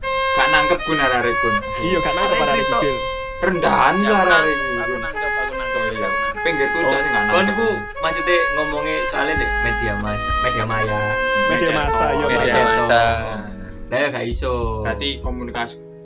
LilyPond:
\new Staff \with { instrumentName = "oboe" } { \time 4/4 \tempo 4 = 149 c''2 dis''4 cis''4 | c''1~ | c''8. cis''2.~ cis''16~ | cis''8. gis'4 c''4 cis''4 gis'16~ |
gis'2.~ gis'8. cis''16~ | cis''4.~ cis''16 c''4 gis'4~ gis'16~ | gis'4 dis''4. cis''8 c''4~ | c''4. a'8 ais'4 a'4 | }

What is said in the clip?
gak nangkep gun arek gun. Aduh, Iya, gak nangkep cerita. gigil. Rendahan Ya, ya aku nangkep, aku nangkep, aku nangkep, Oh biasa iya, aku nangkep. pinggirku Oh, tuh nggak kan nangkep. niku maksudnya ngomongnya soalnya deh media masa media maya Media massa, ya, Media massa. lah ya gak iso Berarti komunikasi